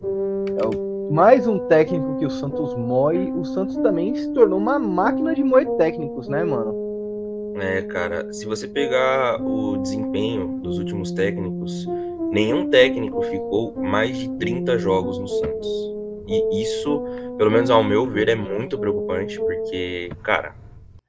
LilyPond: \new Staff \with { instrumentName = "tuba" } { \time 4/4 \tempo 4 = 96 g2 b4 c'4 | b4 c'4 d'4 dis'4 | c'4 ais4 gis2~ | gis2 ais4 c'4~ |
c'4 f2 f'8 e'8 | d'8 c'8 ais4 c'4 f4 | b8 a8 gis4 a4 b4 | c'4 fis4 gis4 a4 | }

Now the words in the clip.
É o, mais um técnico que o Santos moe. O Santos também se tornou uma máquina de moer técnicos, né, mano? É, cara, se você pegar o desempenho dos últimos técnicos, nenhum técnico ficou mais de 30 jogos no Santos. E isso, pelo menos ao meu ver, é muito preocupante, porque, cara,